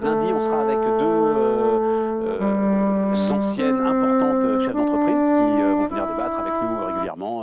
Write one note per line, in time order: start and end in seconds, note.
0.00 2.35 A3
2.38 3.56 G3
3.56 4.72 C4
4.72 5.89 D4
5.89 7.07 E4